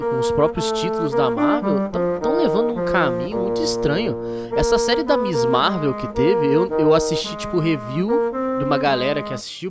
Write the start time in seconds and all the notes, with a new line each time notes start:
0.00 A#3
0.55 A3
1.10 A#3
1.35 D4
1.61 G3
1.92 F3
2.19 D#3
2.74 F3
3.29 A#2
4.50 A#3
5.06 B3
5.32 A#3
5.59 G#3
6.14 A#3
6.68 D#3
7.23 G#3
8.07 A#3
8.31 C4
8.86 G#3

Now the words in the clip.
com os próprios títulos da Marvel estão levando um caminho muito estranho. Essa série da Miss Marvel que teve, eu, eu assisti, tipo, review de uma galera que assistiu,